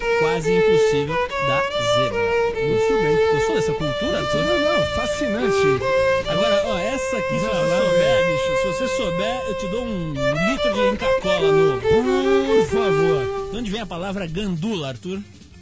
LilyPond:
\new Staff \with { instrumentName = "violin" } { \time 4/4 \tempo 4 = 142 ais'4 a'4. b'8 cis''4 | d''4 ais'4 a'2~ | a'4 d''2.~ | d''8. g'4 c''4 d''4 c''16~ |
c''1~ | c''1 | d''8 e''8 d''8 b'8 c''8 d''8 g'4 | a'8 fis'8 g'8 a'8 g'2 | }